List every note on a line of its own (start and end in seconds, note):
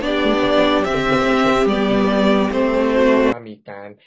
0.00 0.83 B3
0.00 0.84 D4
0.00 2.94 G4
0.00 0.84 D5
0.84 1.68 C4
0.84 1.66 C4
0.84 1.67 E5
1.66 2.49 G3
1.66 2.51 B3
1.66 2.51 D5
2.51 3.32 A3
2.51 3.32 C4
2.51 3.32 C5
2.94 3.32 F#4